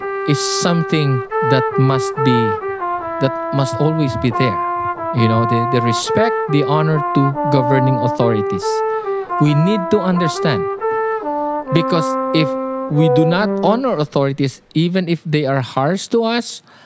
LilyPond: \new Staff \with { instrumentName = "trombone" } { \time 4/4 \tempo 4 = 139 g'2. a'4 | g'4 a'4 g'8 f'8 e'4~ | e'2 f'4. e'8 | f'2 a'4 g'4 |
f'4 d'2 g'4 | a'4 g'8 f'8 e'4. f'8 | g'4 a'4 d'4 c'4~ | c'2 b4 g4 | }